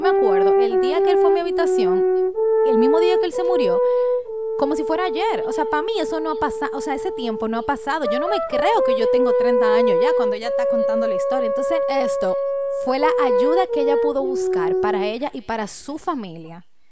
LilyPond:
\new Staff \with { instrumentName = "horn" } { \time 4/4 \tempo 4 = 127 g'4. fis'8 g'4 fis'4~ | fis'4 a'2 b'4~ | b'4 a'2.~ | a'1~ |
a'4 d''8 e''8 d''8 c''8 b'4~ | b'2 cis''2~ | cis''2.~ cis''8 b'8~ | b'4 ais'4 fis'2 | }